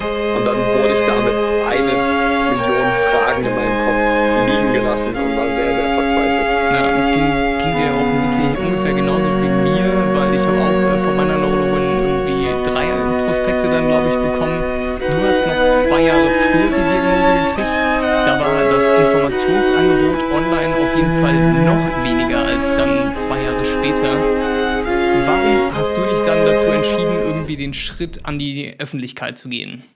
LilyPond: <<
  \new Staff \with { instrumentName = "violin" } { \time 4/4 \tempo 4 = 70 dis''2 f''4 g''4 | gis''2 f''2~ | f''2 cis''2~ | cis''2~ cis''8 dis''4.~ |
dis''4. fis''4 gis''4 a''8~ | a''8 gis''8 fis''8 e''4 fis''4 gis''8~ | gis''1~ | gis''8 fis''8 f''4 dis''2 | }
  \new Staff \with { instrumentName = "violin" } { \time 4/4 c''2 cis''2 | c''2 gis'2~ | gis'2 fis'2~ | fis'1~ |
fis'4. b'2 cis''8~ | cis''8 dis''4 cis''4 b'4.~ | b'2 cis''4 gis'4~ | gis'4. ais'8 c''2 | }
  \new Staff \with { instrumentName = "viola" } { \time 4/4 gis'2. ais'4 | dis'2 cis'2~ | cis'4 b4 ais2~ | ais2~ ais8 b4.~ |
b4. fis'8 dis'8 e'4.~ | e'8 dis'4 gis'4 fis'4 e'8~ | e'2. dis'4~ | dis'4 f'8 fis'8 gis'2 | }
  \new Staff \with { instrumentName = "cello" } { \time 4/4 gis2 cis'4 ais4 | gis2 cis'2~ | cis'4 cis4 fis2~ | fis2~ fis8 b4.~ |
b4. dis'8 b8 e'8 dis'8 cis'8~ | cis'8 c'4 cis'4 dis'4 e'8~ | e'8 e4 e'8 cis'4 c'4~ | c'4 cis'4 gis2 | }
>>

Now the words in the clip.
Und dann wurde ich damit eine Millionen Fragen in meinem Kopf liegen gelassen und war sehr, sehr verzweifelt. Ja, ging, ging dir offensichtlich ungefähr genauso wie mir, weil ich habe auch äh, von meiner Neurologin irgendwie drei Prospekte dann, glaube ich, bekommen. Du hast noch zwei Jahre früher die Diagnose gekriegt. Da war das Informationsangebot online auf jeden Fall noch weniger als dann zwei Jahre später. Warum hast du dich dann dazu entschieden, irgendwie den Schritt an die Öffentlichkeit zu gehen?